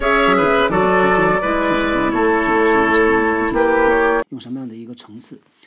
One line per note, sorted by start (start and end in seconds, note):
0.00 0.69 C#4
0.00 0.70 G#4
0.00 0.35 C#5
0.00 0.69 E5
0.37 0.71 B4
0.69 1.41 F#3
0.69 1.41 F#4
0.69 1.41 A4
0.69 2.10 D5
1.41 2.12 G#3
1.41 4.22 E4
1.41 2.12 B4
2.10 3.52 A3
2.10 3.54 A4
2.10 3.51 C#5
3.52 4.22 A#3
3.52 4.22 G4
3.52 3.89 B4
3.89 4.22 C#5